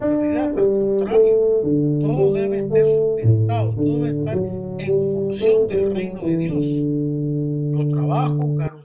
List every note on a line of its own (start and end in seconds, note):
0.00 0.54 D4
0.55 1.09 G3
1.11 1.63 A3
1.63 2.16 D3
2.16 2.70 G3
2.70 3.23 A3
3.23 3.76 A2
3.76 4.30 D3
4.32 4.85 F#3
4.85 5.39 G3
5.40 5.67 A3
5.71 5.94 G3
5.94 6.21 F#3
6.22 6.48 E3
6.48 8.65 D3